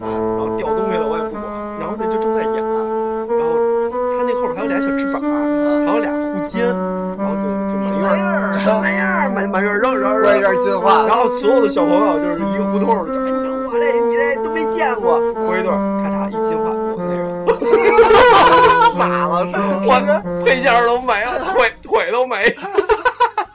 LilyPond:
\new Staff \with { instrumentName = "bassoon" } { \time 4/4 \tempo 4 = 92 a,4 a4 gis4 a4~ | a4 ais4 b4 cis'4 | d'2 fis4 g4~ | g2. c'4 |
b8 a8 b8 cis'8 d'4 g4 | c'4 ais4 a4 ais8 a8 | g4 a4 f4 ais4 | e4 f4 g4 f4 | }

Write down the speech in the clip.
啊，然后掉东西了我也不管，然后那就正在演，然后他那后边还有俩小翅膀，啊还有俩护肩，然后就就满院儿什么玩意儿满满院儿扔，然后扔过一阵儿进化了，然后所有的小朋友就是一个胡同就哎，你看我这，你这都没见过。过一段儿，咔嚓一进化，我那个傻了是吗？我配件都没了，腿腿都没了，